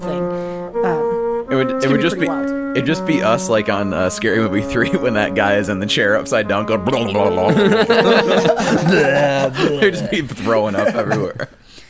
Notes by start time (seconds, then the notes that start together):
0.00 F3
0.72 A#3
1.46 C4
2.15 C#4
2.87 F#3
3.54 G#3
4.26 C#3
6.42 G#3
7.14 A3
7.85 A#3
8.58 F3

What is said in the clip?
thing. It would it would be just be wild. it'd just be us like on uh, Scary Movie three when that guy is in the chair upside down going. Blah, blah, blah, blah. They'd just be throwing up everywhere.